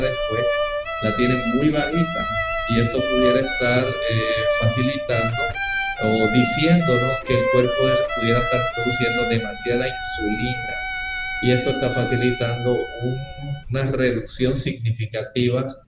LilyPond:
\new Staff \with { instrumentName = "violin" } { \time 4/4 \tempo 4 = 141 d''2 e''2 | fis''8 e''2~ e''8 d''4 | fis''4 d''2. | e''8 f''8 g''4 f''2 |
e''4 c''4 d''4 e''4~ | e''8 f''4. fis''2~ | fis''1~ | fis''1 | }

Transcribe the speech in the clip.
después, la tiene muy bajita y esto pudiera estar eh, facilitando o diciéndonos que el cuerpo pudiera estar produciendo demasiada insulina y esto está facilitando una reducción significativa